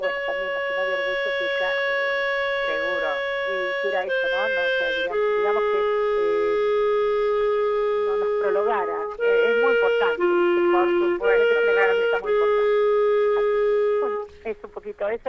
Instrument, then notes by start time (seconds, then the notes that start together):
clarinet
0.00 C#5
4.07 C5
5.09 G#4
9.18 A#4
10.17 F4
11.20 A#4
12.24 G#4